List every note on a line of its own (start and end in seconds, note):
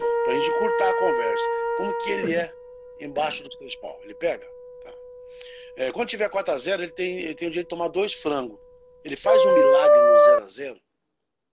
0.00 2.29 A#4
2.29 9.21 B4
9.24 9.81 C5
9.81 10.38 D5